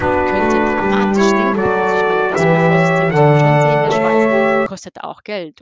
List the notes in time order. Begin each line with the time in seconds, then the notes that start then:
0.00 B3 D4 F#4 B4
0.38 A3
0.78 G3 G4
1.15 E4 C#5
1.52 F#3 F#4 A4 D5
2.34 E3 G4 B4 E5
2.70 C#5
3.10 D3 A4 D5 F#5
3.90 A3 C#5 E5
4.27 G4